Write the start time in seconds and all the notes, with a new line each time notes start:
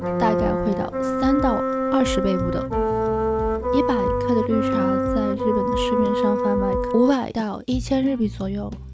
0.00 F3
0.90 C4
2.69 A3
3.61 B3
4.48 C4
5.36 B3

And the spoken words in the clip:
大概会到三到二十倍不等。一百克的绿茶在日本的市面上贩卖五百到一千日币左右，